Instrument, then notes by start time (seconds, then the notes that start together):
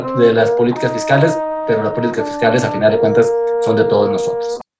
trombone
0.00 C4
0.34 A#3
0.74 D#4
2.16 D4
2.84 A#3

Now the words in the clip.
de, las políticas fiscales, pero las políticas fiscales a final de cuentas son de todos nosotros.